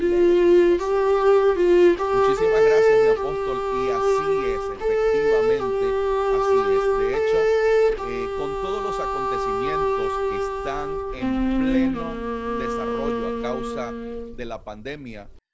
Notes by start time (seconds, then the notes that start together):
0.00 F4
0.79 G4
1.56 F4
1.98 G4
2.37 A4
3.16 G4
4.80 A4
5.59 G4
7.13 A4
7.97 G4
11.18 C4
11.94 A#3